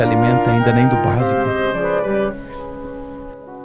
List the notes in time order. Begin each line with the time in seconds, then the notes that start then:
0.00 D4 F4 A#4 F5
0.57 D#4 G5
0.89 F4
1.16 C4 G4 C5 F5
1.45 D#5
1.73 F3 G#4 D5
2.02 G3 G4 B4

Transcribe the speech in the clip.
alimenta ainda nem do básico.